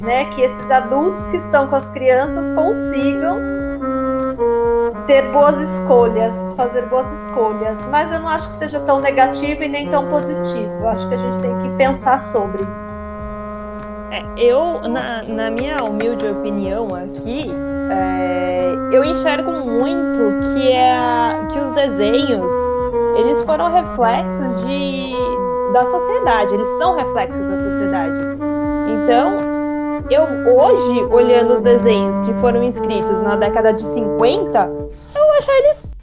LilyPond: \new Staff \with { instrumentName = "bassoon" } { \time 4/4 \tempo 4 = 55 gis2 cis'4. c'8 | ais8 gis8 fis4 gis2 | cis4 f4 fis4 gis4~ | gis2 cis2 |
cis'4 c'4 cis'4 dis'4 | cis'8 b8 ais8 gis8 fis4 b4~ | b4 cis'4 d'4. cis'8 | b8 a8 g4 a4 d4 | }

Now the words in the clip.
né? Que esses adultos que estão com as crianças consigam ter boas escolhas, fazer boas escolhas. Mas eu não acho que seja tão negativo e nem tão positivo. Eu acho que a gente tem que pensar sobre. É, eu, na, na minha humilde opinião aqui, é, eu enxergo muito que, é, que os desenhos eles foram reflexos de, da sociedade, eles são reflexos da sociedade. Então, eu hoje, olhando os desenhos que foram escritos na década de 50, eu acho eles